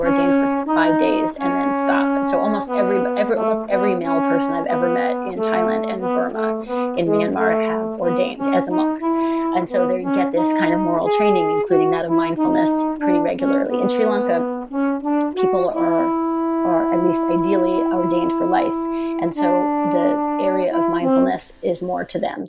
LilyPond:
\new Staff \with { instrumentName = "saxophone" } { \time 4/4 \tempo 4 = 90 cis'4 dis'4 cis'2 | b4 a8 b8 cis'4 b4 | a4 b8 a8 b8 gis8 a4 | b8 cis'8 dis'8 e'4 b8 cis'8 dis'8~ |
dis'8 gis'4 fis'8 e'8 dis'4 d'8 | cis'8 b4. cis'8 d'8 fis'8 e'8~ | e'1~ | e'4 d'2 e'8 c'8 | }